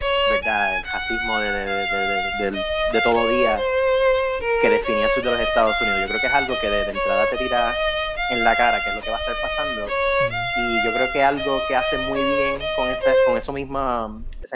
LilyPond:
\new Staff \with { instrumentName = "violin" } { \time 4/4 \tempo 4 = 143 cis''4 gis''4 fis''2 | f''2 dis''4 f''8 cis''8~ | cis''8 c''2 ais'4 cis''8~ | cis''8 dis''4 f''4 fis''4 dis''8~ |
dis''8 cis''4 dis''2 f''8~ | f''4. dis''2 cis''8~ | cis''8 f''2~ f''8 dis''4~ | dis''4 cis''4 dis''4 c''4 | }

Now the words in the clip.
¿verdad? El racismo de, de, de, todo día que definía el sur de los Estados Unidos. Yo creo que es algo que de, entrada te tira en la cara qué es lo que va a estar pasando. Mm. Y yo creo que algo que hace muy bien con, ese, con eso misma, esa